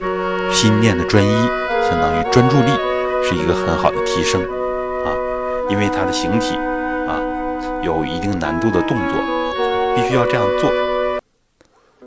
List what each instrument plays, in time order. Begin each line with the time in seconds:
0.00 bassoon F#3, clarinet F#4, oboe A#4, flute C#5
1.11 bassoon B3, oboe B4, flute D#5
1.67 bassoon A#3, clarinet G#4, flute F5
1.96 bassoon G#3
2.23 bassoon A#3, clarinet F#4, oboe C#5, flute F#5
2.53 flute F5
2.77 bassoon B3, flute D#5
3.08 oboe B4
3.35 bassoon F#3, oboe A#4, flute C#5
3.91 bassoon A#3, oboe C#5
4.45 bassoon B3, oboe B4, flute D#5
5.62 clarinet D#4, flute F#5
8.40 clarinet E4, bassoon E4, flute G#5
8.70 bassoon D#4
8.95 bassoon C#4, oboe C#5
9.24 bassoon B3
9.51 bassoon A#3, clarinet F#4, flute F#5
10.09 bassoon B3, oboe B4, flute D5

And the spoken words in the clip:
心念的专一，相当于专注力，是一个很好的提升啊。因为他的形体啊，有一定难度的动作，必须要这样做。